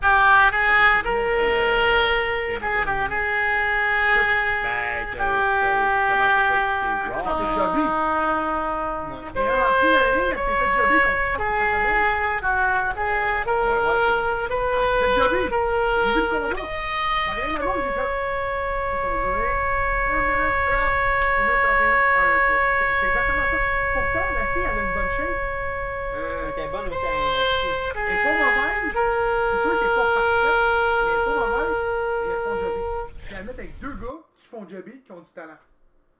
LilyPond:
\new Staff \with { instrumentName = "oboe" } { \time 4/4 \tempo 4 = 58 g'8 gis'8 ais'4. gis'16 g'16 gis'4~ | gis'4 g'2 dis'4~ | dis'4 c''4 cis''4 gis'4 | fis'8 gis'8 ais'4 b'4 ais'4 |
dis''4 cis''2.~ | cis''1~ | cis''2 c''4 gis'4 | ais'1 | }